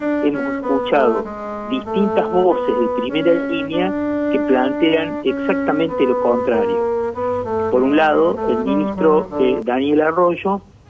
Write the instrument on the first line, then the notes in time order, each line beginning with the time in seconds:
bassoon
0.00 D4
0.32 C#4
0.62 B3
0.91 A3
1.23 G#3
1.84 A3
2.49 B3
3.08 C#4
3.70 D4
5.25 C#4
5.87 B3
6.51 A#3
7.14 B3
7.44 A3
7.72 G#3
8.35 A3
8.64 G3
8.95 F#3
9.30 D3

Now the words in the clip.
hemos escuchado distintas voces de primera línea que plantean exactamente lo contrario. Por un lado, el ministro eh, Daniel Arroyo